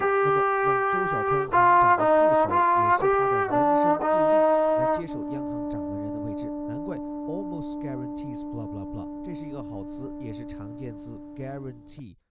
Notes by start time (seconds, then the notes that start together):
0.00 G4
1.52 F4
1.99 D#4
2.50 F4
3.00 G4
3.50 D4
4.01 D#4
5.00 D4